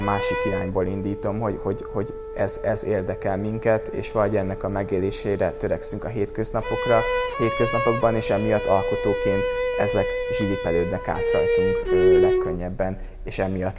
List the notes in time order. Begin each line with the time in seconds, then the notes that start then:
0.00 B4
0.69 A4
6.62 B4
7.33 C#5
8.00 B4
11.15 A#4
11.85 F#4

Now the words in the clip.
másik irányból indítom, hogy, hogy, hogy ez, ez érdekel minket, és vagy ennek a megélésére törekszünk a hétköznapokra, hétköznapokban, és emiatt alkotóként ezek zsilipelődnek át rajtunk ö, legkönnyebben, és emiatt